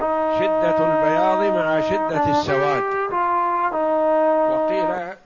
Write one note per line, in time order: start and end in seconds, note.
0.00 2.13 D#4
2.13 2.44 D4
2.47 3.10 G4
3.10 3.72 F4
3.72 4.97 D#4